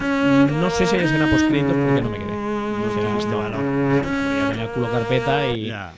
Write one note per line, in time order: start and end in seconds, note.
0.00 0.48 C#4
0.48 0.99 A#3
1.01 1.51 D#4
1.51 2.01 C#3
2.02 3.53 G#3
3.53 4.03 C#3
4.03 4.54 C#4
4.54 5.55 A#3